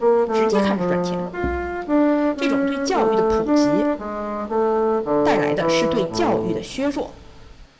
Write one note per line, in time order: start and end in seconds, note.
0.00 0.27 A#3
0.27 0.51 A3
0.51 0.76 G3
0.76 1.29 F3
1.32 1.85 F4
1.87 2.36 D4
2.36 2.89 C#4
2.94 3.44 A3
3.44 3.98 D4
3.98 4.48 G#3
4.48 5.01 A3
5.04 5.57 D3
5.58 6.08 E3
6.08 6.62 A2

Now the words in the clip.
直接开始赚钱。这种对教育的普及，带来的是对教育的削弱。